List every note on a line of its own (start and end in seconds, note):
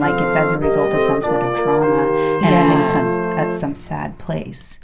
0.00 0.59 F3
0.00 0.60 C4
0.00 0.61 A4
0.00 0.61 F5
0.59 0.90 G3
0.59 0.90 A#3
0.59 1.21 G4
0.59 1.20 D#5
0.91 1.23 A3
0.91 1.21 C4
1.20 1.81 A#3
1.20 1.52 D4
1.20 1.81 F4
1.20 1.81 D5
1.54 2.43 A#3
1.81 2.41 D#3
1.81 2.43 G4
1.81 3.63 C5
2.41 3.62 F3
2.41 3.64 A3
2.41 3.65 F4